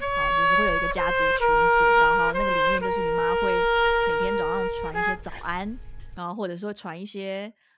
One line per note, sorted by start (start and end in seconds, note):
0.00 0.94 C#5
0.96 1.40 C5
1.40 2.34 A#4
2.34 2.80 C5
2.81 4.92 A#4
4.93 5.17 G#4